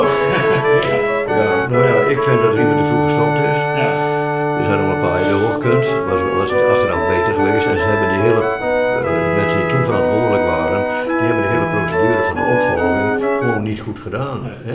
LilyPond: <<
  \new Staff \with { instrumentName = "trumpet" } { \time 4/4 \tempo 4 = 141 cis''4. d''8 e''4 fis''4 | e''4 cis''4 fis''2~ | fis''1~ | fis''4~ fis''16 e''4 cis''4 d''8.~ |
d''16 a''4 fis''4 a''4 gis''8 fis''16~ | fis''4~ fis''16 e''2 fis''8.~ | fis''2 gis''2 | a''4 gis''4 fis''4 e''8 fis''8 | }
  \new Staff \with { instrumentName = "horn" } { \time 4/4 gis'4 a'4 b'8 cis''8 a'4 | b'4 a'2.~ | a'1~ | a'4.~ a'16 g'8 fis'4.~ fis'16~ |
fis'16 a'2. cis''8.~ | cis''16 b'2.~ b'8.~ | b'1 | cis''4 b'4 a'8 gis'4. | }
  \new Staff \with { instrumentName = "trombone" } { \time 4/4 e'2. d'8 cis'8 | b4 e'4 d'2~ | d'1~ | d'4~ d'16 c'8 cis'4. b8.~ |
b16 e'4 d'4 e'4.~ e'16~ | e'16 dis'4 gis'2 dis'8.~ | dis'2 e'2~ | e'4 d'4 dis'4 cis'4 | }
  \new Staff \with { instrumentName = "tuba" } { \time 4/4 cis'8 b8 a4 gis4 fis4 | gis4 a4 d2~ | d1~ | d16 d'4 a4 ais4 b8.~ |
b16 cis'4 d'4 cis'4 a8.~ | a16 b4 e2 b8.~ | b2 e'4 e4 | a4 b4 c'4 cis'4 | }
>>